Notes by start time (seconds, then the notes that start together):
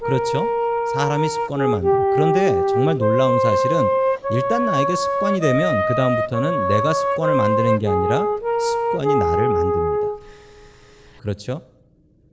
0.00 A#4
1.52 G#4
1.78 G4
2.98 C5
4.21 C#5
5.39 D#5
6.30 C#5
7.19 C5
7.79 G#4
8.40 A#4
8.99 G#4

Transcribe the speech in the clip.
그렇죠? 사람이 습관을 만들어. 그런데 정말 놀라운 사실은 일단 나에게 습관이 되면 그 다음부터는 내가 습관을 만드는 게 아니라 습관이 나를 만듭니다. 그렇죠?